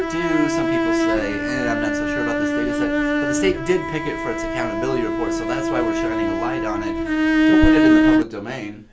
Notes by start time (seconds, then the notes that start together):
0.00 E4
1.18 D4
3.54 E4
7.06 D#4